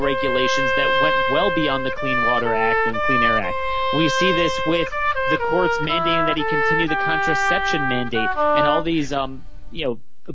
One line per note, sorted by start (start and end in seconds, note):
0.00 1.96 C5
1.96 2.44 D5
2.44 2.93 A4
2.93 3.42 D5
3.42 4.90 C5
4.91 5.14 D5
5.14 5.38 C5
5.38 5.87 A#4
5.87 6.36 E4
6.37 6.86 A4
6.87 8.10 G4
8.14 8.35 F#4
8.35 8.84 D4